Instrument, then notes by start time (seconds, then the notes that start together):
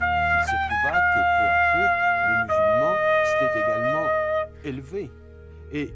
trumpet
0.00 F5
0.46 G5
0.69 G#5
0.92 F5
2.48 D#5